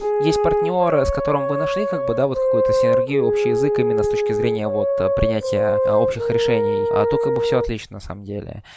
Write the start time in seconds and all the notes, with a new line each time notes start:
0.00 G#4
0.78 C#5
2.33 C5
3.07 G#4
4.62 C#5
5.41 C5
6.16 A#4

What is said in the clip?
есть партнер, с которым вы нашли, как бы, да, вот какую-то синергию, общий язык именно с точки зрения вот принятия общих решений, то как бы все отлично на самом деле.